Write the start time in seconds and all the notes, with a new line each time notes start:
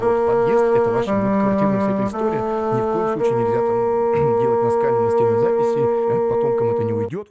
0.00 A#3
1.05 G3
2.12 A3
3.18 A#3